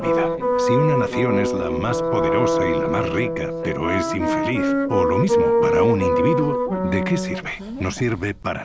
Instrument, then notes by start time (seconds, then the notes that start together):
bassoon
0.00 E3
0.39 B3
1.09 B2
1.84 E3
3.81 E4
4.18 D#4
4.52 C#4
4.88 B3
5.27 A#3
5.97 B3
6.68 F#3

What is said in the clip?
vida. Si una nación es la más poderosa y la más rica, pero es infeliz, o lo mismo para un individuo, ¿de qué sirve? No sirve para